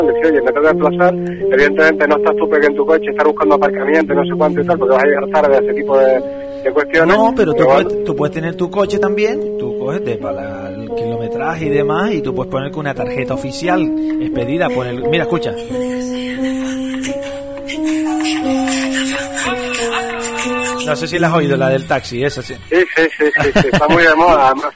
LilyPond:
\new Staff \with { instrumentName = "tuba" } { \time 4/4 \tempo 4 = 88 ais4 f4 g4 gis4~ | gis4 g4 f4 g4 | gis4 cis'4. c'8 ais8 gis8 | fis4 gis2 cis'4 |
ais4 gis4 fis4 b8 cis'8 | dis'4 cis'8 b8 ais4 b4 | c'4 cis'4 dis'4 c'4 | cis'8 b8 ais4 b4 e4 | }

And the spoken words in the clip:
El decir, oye, me tengo que desplazar, evidentemente no estás tú pequeño en tu coche, estar buscando aparcamiento, no sé cuánto y tal, porque vas a llegar tarde a ese tipo de, cuestiones. No, pero tú, puedes, tú puedes tener tu coche también, tú coges de, para el kilometraje y demás, y tú puedes poner con una tarjeta oficial expedida por el... Mira, escucha. No sé si la has oído, la del taxi, esa sí. Sí, sí, sí, sí, está muy de moda.